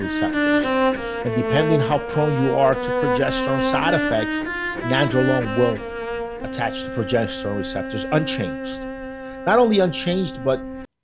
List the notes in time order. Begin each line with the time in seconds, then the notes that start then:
0.01 D#4
0.33 D4
0.63 C4
0.95 A#3
1.25 A3
1.94 A#3
2.73 B3
3.21 C4
3.83 D4
4.15 D#4
4.45 F4
4.81 E4
5.11 D4
5.44 C4
5.76 A#3
6.40 C4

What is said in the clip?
receptors. And depending how prone you are to progesterone side effects, nandrolone will attach to progesterone receptors unchanged. Not only unchanged, but